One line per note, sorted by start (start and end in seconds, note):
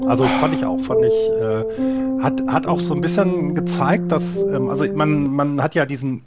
0.00 0.87 C4
0.90 1.77 A3
1.77 2.64 C4
2.65 4.34 F3
4.34 5.21 G3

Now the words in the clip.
Also fand ich auch, fand ich, äh, hat, hat auch so ein bisschen gezeigt, dass, ähm, also man, man hat ja diesen